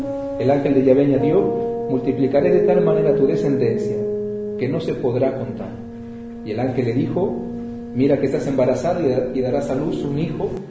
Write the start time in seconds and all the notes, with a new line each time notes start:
0.00 C#4
1.17 A#3
2.37 G#3
4.69 A#3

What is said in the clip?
El ángel de Yahvé añadió, multiplicaré de tal manera tu descendencia que no se podrá contar. Y el ángel le dijo, mira que estás embarazada y darás a luz un hijo